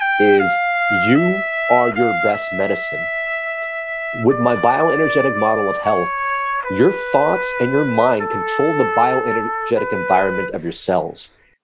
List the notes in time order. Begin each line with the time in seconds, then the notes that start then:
0.00 G5
0.39 F5
1.14 E5
1.95 F5
2.33 E5
4.29 D5
5.84 C#5
6.63 B4
8.19 A4
9.75 B4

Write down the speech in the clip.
is you are your best medicine. With my bioenergetic model of health, your thoughts and your mind control the bioenergetic environment of your cells.